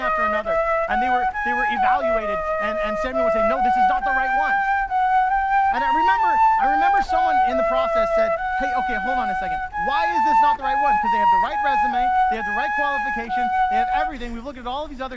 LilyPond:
\new Staff \with { instrumentName = "flute" } { \time 4/4 \tempo 4 = 136 dis''4 e''4 fis''4 gis''4 | fis''8 e''8 dis''2 e''4 | fis''4 g''2 fis''4 | g''4 ais''4 a''4 g''4 |
fis''4 e''2 fis''4~ | fis''2 gis''4 a''4 | gis''4 ais''4 gis''4 fis''4 | gis''2 fis''2 | }